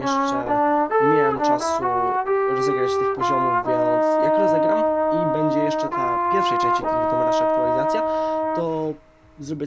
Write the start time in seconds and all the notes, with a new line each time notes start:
0.00 C#4
0.47 D4
0.90 A4
1.38 D4
1.59 E4
1.81 F#4
2.26 G4
3.19 F4
3.64 D#4
5.91 F4
6.84 D#4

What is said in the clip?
jeszcze nie miałem czasu rozegrać tych poziomów, więc jak rozegram i będzie jeszcze ta pierwszej części Kingdom Rush aktualizacja, to zrobię